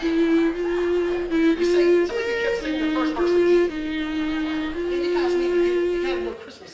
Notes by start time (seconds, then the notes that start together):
0.02 E4
0.54 F4
1.30 E4
1.57 F4
2.10 A#4
2.61 D#4
3.17 F4
3.69 D#4
4.73 F4